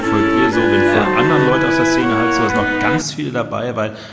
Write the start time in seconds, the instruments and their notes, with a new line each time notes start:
0.00 cello C#4, viola E4, trumpet A4, clarinet A5
0.50 cello D4, viola F4, trumpet B4, clarinet G#5
1.02 cello D#4, viola F#4, trumpet C5, clarinet A5
1.27 trumpet B4
1.51 viola E4, cello E4, clarinet G#5
1.99 cello A#3, trumpet C#5, clarinet F#5
2.48 cello B3, viola D#4, trumpet B4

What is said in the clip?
folgt ihr so, wen Ja. folgen anderen Leute aus der Szene halt so, da sind noch ganz viele dabei, weil